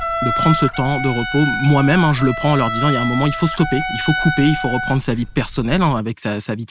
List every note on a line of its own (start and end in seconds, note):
0.00 0.71 E5
0.73 2.14 F#5
2.17 3.58 E5
3.58 4.99 F#5